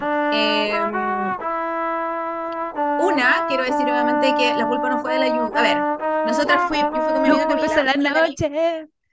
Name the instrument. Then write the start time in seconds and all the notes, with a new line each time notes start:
trombone
0.00 D4
0.72 E4
0.93 F#4
1.40 E4
2.75 D4
3.22 E4
3.68 D4
5.05 D#4
5.53 D4
5.99 D#4
6.47 F4
6.72 D4
6.92 D#4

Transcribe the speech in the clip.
Em, Una, quiero decir obviamente que la culpa no fue de la lluvia. A ver, nosotras fui, yo fui con mi amiga Camila, la noche.